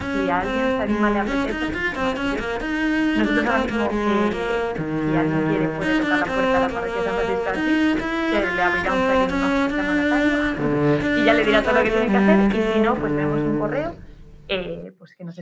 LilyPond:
\new Staff \with { instrumentName = "cello" } { \time 4/4 \tempo 4 = 139 cis'4 c'4 gis4 cis'8 dis'8 | f'8 c'8 cis'8 ais8 dis'4. d'8 | c'8 ais8 gis4 ais4 dis4~ | dis4. dis'8 d'8 c'4 ais8~ |
ais4. dis'4 e'4 f'8~ | f'8 c'4 cis'4 d'4.~ | d'8 d4 d'4 cis'8 b8 a8 | g4 a4 d2 | }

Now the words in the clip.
Si a alguien se anima, le apetece, pues es maravilloso. Nosotros ahora mismo, eh, si alguien quiere, puede tocar la puerta de la parroquia de San Francisco de Asís, que le abrirá un fraile muy majo que se llama Natalio y ya le dirá todo lo que tiene que hacer. Y si no, pues tenemos un correo, eh, pues que nos Sí.